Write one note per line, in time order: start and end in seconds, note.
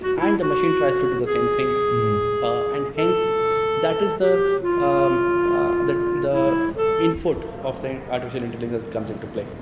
0.00 0.17 F#4
0.17 0.38 E4
0.39 1.23 F#4
1.23 2.92 G#4
2.94 4.20 A4
4.20 4.61 G4
4.61 6.30 F4
6.30 6.72 E4
6.74 7.16 A4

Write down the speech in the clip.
and the machine tries to do the same thing. Uh, and hence, that is the um, uh, the, the input of the artificial intelligence comes into play.